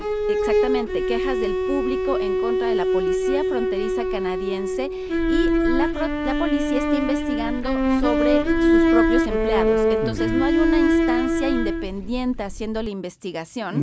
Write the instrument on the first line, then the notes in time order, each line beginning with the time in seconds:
viola
0.00 G#4
0.87 F#4
5.09 E4
5.93 D4
7.63 C4
8.02 D4
8.45 E4
9.28 A3
10.18 E4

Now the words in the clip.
eh, exactamente, quejas del público en contra de la policía fronteriza canadiense y la, pro- la policía está investigando sobre sus propios empleados. Entonces, no hay una instancia independiente haciendo la investigación.